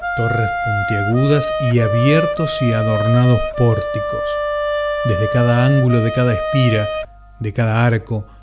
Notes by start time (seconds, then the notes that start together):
0.00 F5
1.13 D#5
1.76 D5
2.35 D#5
3.52 D5
5.87 D#5